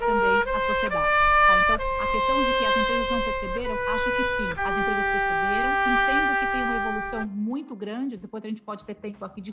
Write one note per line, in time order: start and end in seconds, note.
0.00 0.45 A#4
0.45 0.90 C5
0.90 1.78 D5
1.78 3.60 C5
3.63 4.54 B4
4.56 7.25 G4